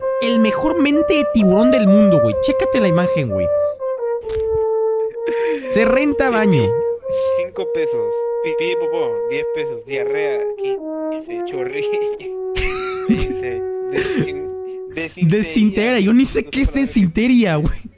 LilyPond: \new Staff \with { instrumentName = "horn" } { \time 4/4 \tempo 4 = 128 c''2 d''4 dis''4 | d''4 c''2 d''4 | c''8 ais'8 a'2 ais'4 | c''4 ais'2 c''4 |
ais'1~ | ais'4 gis'4. g'8 dis'4 | f'8 fis'8 gis'4 fis'2~ | fis'1 | }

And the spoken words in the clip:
el mejor mente de tiburón del mundo, güey. Chécate la imagen, güey. Se renta baño. 5 pesos. Pipí, popó, 10 pesos. Diarrea, 15. Chorri, 15. Desin desinteria. Desintegra. Yo ni sé qué es desinteria, güey.